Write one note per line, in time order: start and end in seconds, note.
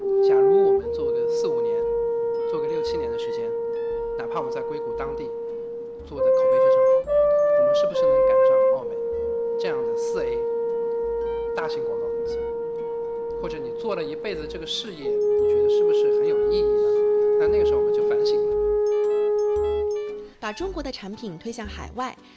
0.00 0.82 G4
0.82 6.12 A#4
6.16 7.04 C5
7.06 7.93 D5
7.93 8.81 C5
8.81 14.98 A#4
15.01 20.30 G#4